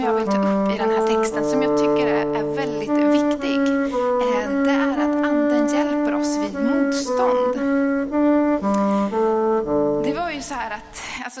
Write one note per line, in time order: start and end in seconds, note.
0.00 0.24 A3
0.24 0.77 G3
0.77 1.29 A3
1.30 2.86 D3
2.86 3.37 D4
3.37 3.89 C#4
3.90 4.42 B3
4.43 4.94 C#4
4.94 6.51 D4
6.52 7.04 C#4
7.04 7.54 B3
7.54 8.06 C#4
8.10 8.61 D4
8.61 9.10 G3
9.10 9.62 A3
9.64 10.16 D3